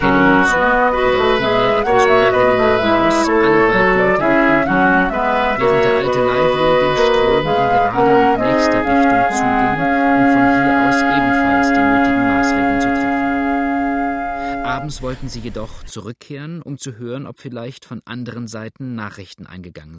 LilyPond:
<<
  \new Staff \with { instrumentName = "flute" } { \time 4/4 \tempo 4 = 129 ais'4 dis''2 e''4 | fis''8 e''8 dis''4 e''4 cis''4~ | cis''8 d''8 e''4 fis''4 e''4~ | e''4 dis''2. |
f''4 fis''4 dis''4 f''4 | fis''4 f''2.~ | f''1~ | f''1 | }
  \new Staff \with { instrumentName = "oboe" } { \time 4/4 fis'2 b'2 | cis''4 b'2 a'4~ | a'4 gis'4 fis'4 b'4 | cis''4 b'2.~ |
b'4 ais'4 gis'2~ | gis'1~ | gis'1~ | gis'1 | }
  \new Staff \with { instrumentName = "clarinet" } { \time 4/4 cis'4 b4 fis'4 gis'4 | fis'2 e'2 | fis'4 e'4 cis'4 b4 | fis'1 |
gis'4 cis'4 dis'4 cis'4 | c'4 cis'2.~ | cis'1~ | cis'1 | }
  \new Staff \with { instrumentName = "bassoon" } { \time 4/4 fis4 b4. a8 gis4 | ais4 b8 a8 gis4 a4 | fis4 cis'4 fis4 gis4 | ais4 b2 ais4 |
gis4 ais4 c'4 cis'4 | gis4 cis'2. | cis1~ | cis1 | }
>>